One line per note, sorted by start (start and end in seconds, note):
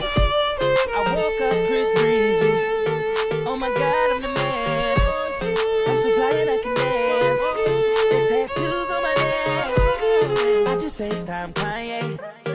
0.00 0.57 D5
0.57 0.87 C5
0.87 1.17 A#4
1.17 3.59 A4
3.60 4.20 B4
4.21 5.43 C#5
5.44 6.63 A4
6.63 7.54 B4
7.56 8.47 A4
8.47 9.68 C#5
9.68 9.98 B4
10.00 10.29 A4
10.29 10.89 G#4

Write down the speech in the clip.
I woke up Chris Breezy. Oh my god, I'm the man. I'm so fly and I can dance. There's tattoos on my neck. I just FaceTime Kanye.